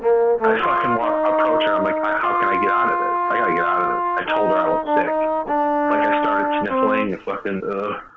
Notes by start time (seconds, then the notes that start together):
0.00 A#3
0.39 A3
0.61 F4
1.01 D#4
2.21 F4
4.27 D#4
4.86 D4
5.05 D#4
5.47 D4
6.68 C4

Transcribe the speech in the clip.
I fucking walk, approach her. I'm like, "I- how can I get out of this? I gotta get out of this. I told her I was sick. Like I started sniffling and fucking. Ugh.